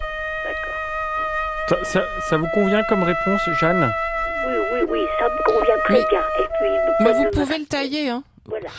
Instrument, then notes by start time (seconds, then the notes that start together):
flute
0.00 D#5
2.43 E5
4.86 D#5
6.49 E5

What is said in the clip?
D'accord. Ça, ça, vous convient comme réponse, Jeanne? Oui, oui, oui, ça me convient très bien. Et puis, mais vous pouvez le tailler, hein voilà.